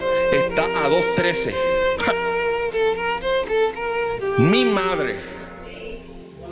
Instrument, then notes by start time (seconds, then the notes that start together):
violin
0.00 C5
0.49 A#4
1.51 C5
1.97 A#4
2.72 A4
2.96 A#4
3.21 C5
3.48 A4
3.75 A#4
4.19 G4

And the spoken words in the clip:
está a 2.13. Mi madre.